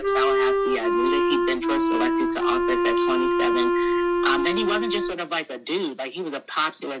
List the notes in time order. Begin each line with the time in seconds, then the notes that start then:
0.00 G4
0.80 F4
1.58 E4
2.37 F4